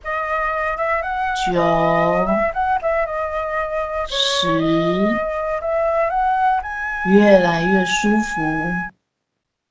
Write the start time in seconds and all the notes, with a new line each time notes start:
0.04 D#5
0.77 E5
1.02 F#5
1.54 D#5
2.26 E5
2.53 F#5
2.82 E5
3.06 D#5
4.10 C#5
4.59 D#5
5.61 E5
6.09 F#5
6.62 G#5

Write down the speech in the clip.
九、十，越来越舒服。